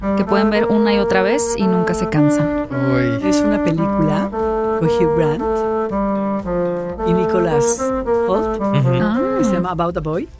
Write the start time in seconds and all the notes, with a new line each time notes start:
0.01 G3
0.26 A3
0.53 A#3
1.58 A3
2.13 D4
2.70 C#4
3.20 D4
3.76 G3
4.31 A3
4.82 A#3
5.38 A3
5.89 G3
6.44 F3
6.96 A3
7.48 A#3
7.77 C4
8.04 A#3
8.32 A3
8.58 G3
8.83 F3
9.14 C4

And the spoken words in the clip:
Que pueden ver una y otra vez y nunca se cansan. Uy. Es una película con Hugh Grant y Nicholas Holt, Ujú. Ah. que se llama About a Boy.